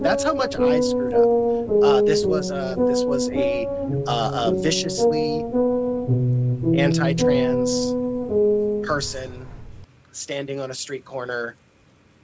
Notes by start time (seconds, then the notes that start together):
0.00 C#4
0.57 B3
1.12 A#3
1.67 G#3
2.23 F#3
2.76 B3
3.34 C#4
3.88 C#3
4.44 F#3
4.97 A#3
5.52 B3
6.07 B2
6.62 E3
7.19 B3
8.29 G#3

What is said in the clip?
That's how much I screwed up. Uh, this was a this was a, uh, a viciously anti-trans person standing on a street corner